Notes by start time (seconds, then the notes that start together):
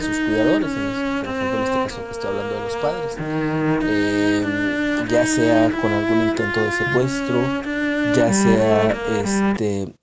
0.00 D#4
0.62 C#4
1.24 C4
1.89 A#3
3.18 D#3
3.81 D#4
4.42 D4
5.07 D#4
5.72 E4
6.37 F4
7.00 C#4
7.64 D4
8.27 G3
8.58 A3
8.92 A#3
9.23 G3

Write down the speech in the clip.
sus cuidadores, en por ejemplo en este caso que estoy hablando de los padres eh, ya sea con algún intento de secuestro, ya sea este